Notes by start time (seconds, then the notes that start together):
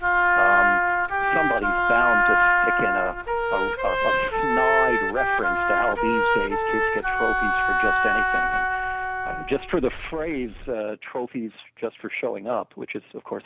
0.00 F4
1.09 G4
1.61 F4
3.26 A#4
3.77 C5
4.31 A4
5.15 G4
5.41 F4
5.96 A#4
6.49 A4
7.01 F#4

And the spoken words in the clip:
um, somebody's bound to stick in a, a, a snide reference to how these days kids get trophies for just anything. And uh, just for the phrase uh, trophies just for showing up, which is, of course,